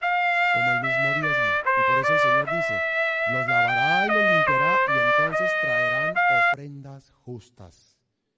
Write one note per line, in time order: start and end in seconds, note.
0.01 0.82 F5
0.82 1.21 E5
1.21 1.62 D5
1.65 2.02 C5
2.02 2.43 D5
2.46 3.47 E5
3.47 3.67 F5
3.67 4.08 G5
4.08 4.46 D#5
4.46 4.87 C5
4.87 5.28 D5
5.31 6.13 D#5
6.15 6.54 F5